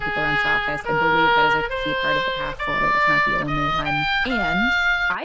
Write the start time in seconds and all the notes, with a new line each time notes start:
0.00 G#4
0.85 A#4
1.69 C5
2.59 D5
3.47 D#5
3.84 G5
4.29 F5